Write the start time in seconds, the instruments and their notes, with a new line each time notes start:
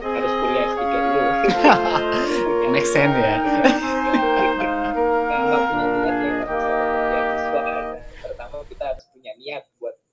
0.00 bassoon C4, clarinet G#4, oboe D#5, flute G#5
0.75 bassoon C#4, oboe C#5, flute F5
1.51 bassoon A3, clarinet F4, oboe C5
1.89 flute D#5
2.25 bassoon A#3, oboe A#4, flute C#5
3.03 bassoon D#4, clarinet D#4, flute G5
3.44 bassoon D4
3.81 bassoon C4, oboe C5, flute G#5
4.16 bassoon A#3, flute G5
4.55 bassoon G#3, flute F5
4.94 bassoon A#3, oboe A#4
5.32 clarinet C4
5.69 bassoon A#2, clarinet D4
6.07 oboe G#4
6.26 flute D#5
6.46 bassoon D#3, clarinet A#3, oboe G4